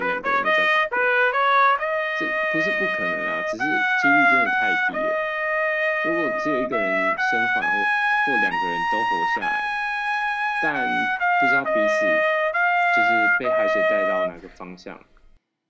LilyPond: \new Staff \with { instrumentName = "trumpet" } { \time 4/4 \tempo 4 = 134 b'8 cis''8 dis''4 b'4 cis''4 | dis''1 | fis''4 f''4 fis''4 dis''4~ | dis''2. e''4 |
fis''4 gis''2 ais''4~ | ais''4 gis''2. | fis''4 f''4 dis''2 | f''2 dis''2 | }